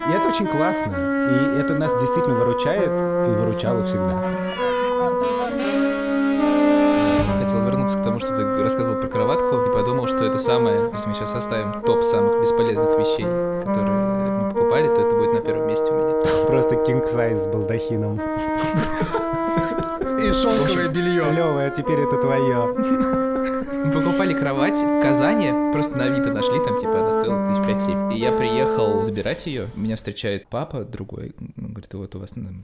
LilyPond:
\new Staff \with { instrumentName = "bassoon" } { \time 4/4 \tempo 4 = 66 e'8 dis'8 cis'4 b4 f4 | fis4 b4 cis'4 d'4 | g4 c'4 b4 c'8 ais8 | gis4 ais4 dis8 f8 g4 |
ais4 dis2. | dis'4 e'4 c'4 f'4 | b4 c'4 cis'4 d'4~ | d'8 cis'8 b8 a8 g4 a4 | }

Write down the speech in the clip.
И это очень классно. И это нас действительно выручает и выручало всегда. Хотел вернуться к тому, что ты рассказывал про кроватку, и подумал, что это самое, если мы сейчас составим топ самых бесполезных вещей, которые мы покупали, то это будет на первом месте у меня. Просто king size с балдахином. И шелковое белье. Лева, а теперь это твое. Мы покупали кровать в Казани, просто на Авито нашли, там типа она стоила тысяч пять-семь. И я приехал забирать ее, меня встречает папа другой, он говорит, вот у вас ну,